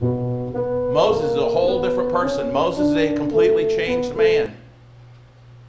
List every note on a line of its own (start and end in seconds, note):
0.00 0.54 B2
0.54 1.09 B3
1.10 1.66 A#3
1.66 2.21 B3
2.21 2.77 C#4
2.77 3.31 D4
3.31 3.87 A3
3.87 4.14 B3
4.16 4.44 A3